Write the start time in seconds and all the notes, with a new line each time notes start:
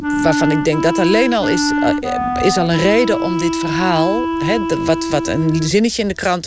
0.00 D4
0.69 E4
1.38 D4
2.01 B3
2.70 E4